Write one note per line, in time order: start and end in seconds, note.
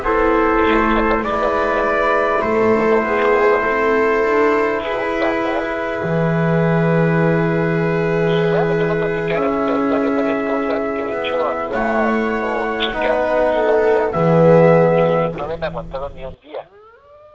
0.00 0.60 B3
0.00 1.24 E4
0.00 1.24 A4
0.00 1.24 C5
0.65 1.23 A3
1.23 2.43 G#3
1.23 12.93 E4
1.23 2.44 B4
1.23 2.41 D5
2.41 3.03 A3
2.41 3.04 A4
2.41 4.81 C5
3.03 3.63 B3
3.03 3.62 G#4
3.62 4.24 C4
3.62 4.82 A4
4.24 4.81 D4
4.81 6.01 E4
4.81 11.72 G#4
4.81 9.31 B4
6.03 9.33 E3
9.33 11.11 C#4
9.33 11.72 E5
11.11 11.71 B3
11.72 12.93 A3
11.72 12.93 C#5
11.72 14.12 F#5
12.93 14.13 B3
12.93 14.12 D#4
12.93 13.54 B4
13.54 14.13 A4
14.12 15.34 E3
14.12 15.32 B3
14.12 15.33 G#4
14.12 15.32 E5